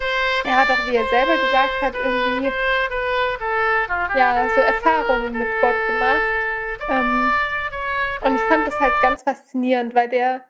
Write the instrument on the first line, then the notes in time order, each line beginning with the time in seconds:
oboe
0.00 C5
0.44 D5
0.96 C5
1.93 B4
2.43 C5
2.90 B4
3.40 A4
3.88 F4
4.08 G4
4.35 A4
4.81 A#4
5.33 A4
6.79 D5
7.71 C#5
8.21 A4
8.70 D5